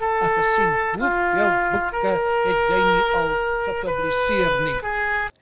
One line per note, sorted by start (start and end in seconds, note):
0.00 0.97 A4
0.99 1.92 F4
1.92 3.85 A#4
3.86 4.82 B4
4.82 5.30 G#4